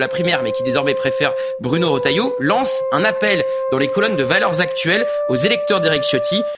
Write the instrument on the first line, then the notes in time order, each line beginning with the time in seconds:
horn
0.00 C5
1.63 B4
2.45 C5
4.91 D5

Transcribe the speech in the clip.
la primaire, mais qui désormais préfère Bruno Retailleau, lance un appel dans les colonnes de valeurs actuelles aux électeurs d'Éric Ciotti.